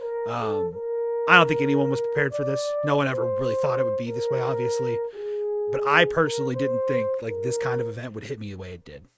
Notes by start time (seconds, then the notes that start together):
0.00 A#4
0.38 A4
0.72 A#4
2.31 D5
3.02 C5
4.06 A#4
5.13 G#4
6.20 A#4
6.52 C5
7.26 A#4